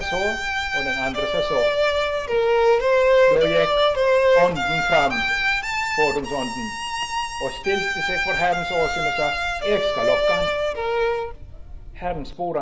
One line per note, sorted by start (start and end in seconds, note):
0.00 1.13 G5
1.14 2.27 D5
2.27 2.80 A#4
2.80 3.37 C5
3.40 3.95 D5
3.95 4.51 C5
4.55 5.10 F5
5.10 5.62 G5
5.62 6.19 A5
6.24 7.63 A#5
7.63 8.48 G5
8.51 9.61 F5
9.61 10.74 D5
10.74 11.31 A#4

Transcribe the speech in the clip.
så, og den andre sa så. Da gikk ånden fram, spådomsånden, og stilte seg for Herrens åsyn og sa, Jeg skal lokke han. Herren spurte